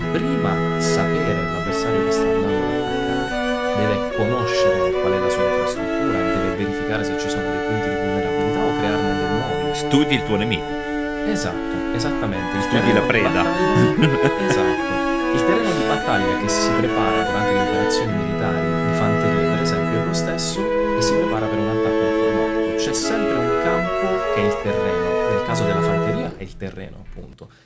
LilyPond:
<<
  \new Staff \with { instrumentName = "violin" } { \time 4/4 \tempo 4 = 73 e''2. fis''4~ | fis''4 cis''4 d''4 e''4 | fis''1~ | fis''2. gis''4 |
a''4 gis''2 fis''4 | e''8 fis''4. e''2~ | e''4 b'4 cis''2 | e''2 dis''4 e''4 | }
  \new Staff \with { instrumentName = "violin" } { \time 4/4 gis'2 a'2 | d''4 cis''4 b'4 a'4~ | a'1~ | a'2. b'4 |
cis''4 b'4 cis''4. b'8~ | b'8 cis''8 b'8 a'8 gis'2~ | gis'4 b'4 a'2 | gis'4 cis''4 b'2 | }
  \new Staff \with { instrumentName = "viola" } { \time 4/4 b2 cis'4 d'8 cis'8 | b4 fis'2 e'4 | d'1~ | d'2 e'4 d'4 |
e'8 fis'8 gis'8 fis'8 e'4. dis'8 | e'4 dis'4 b2~ | b4 e'2.~ | e'4 fis'8 gis'8 a'4 gis'4 | }
  \new Staff \with { instrumentName = "cello" } { \time 4/4 e2 a4 b,4 | b4 ais4 b4 cis'4 | d'2 d2~ | d4 d'4 cis'4 b4 |
cis'8 dis'8 e'8 dis'8 cis'8 b8 a8 b8 | gis8 a8 b4 e2~ | e4 gis4 a2 | cis'8 b8 ais4 b4 e4 | }
>>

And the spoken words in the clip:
prima sapere l'avversario che sta andando ad attaccare, deve conoscere qual è la sua infrastruttura, deve verificare se ci sono dei punti di vulnerabilità o crearne dei nuovi. Studi il tuo nemico. Esatto, esattamente. Il Studi la preda. Battaglia, esatto. Il terreno di battaglia che si prepara durante le operazioni militari di fanteria, per esempio, è lo stesso che si prepara per un attacco informatico. C'è sempre un campo che è il terreno, nel caso della fanteria è il terreno appunto,